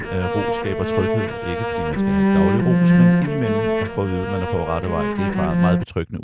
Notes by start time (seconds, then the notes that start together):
0.04 A#3
0.65 A3
1.29 A#3
1.95 G3
2.60 F3
3.26 A3
3.86 A#3
4.86 G#3
5.16 G3
5.33 F#3
5.48 F3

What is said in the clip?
Øh, ros skaber tryghed. Ikke fordi man skal have daglig ros, men indimellem at få at vide, at man er på rette vej. Det er meget betryggende.